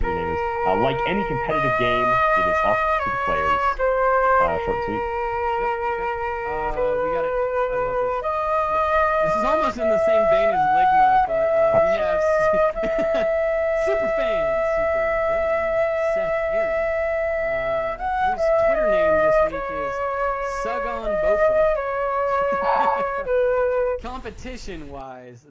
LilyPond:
\new Staff \with { instrumentName = "flute" } { \time 4/4 \tempo 4 = 80 ais'2 dis''2 | cis''4 c''4 ais'2~ | ais'4 b'2 dis''4~ | dis''4 e''4 fis''4 e''4 |
dis''4 e''2.~ | e''1 | fis''8 e''8 dis''4 cis''2 | dis''4 cis''2 b'4 | }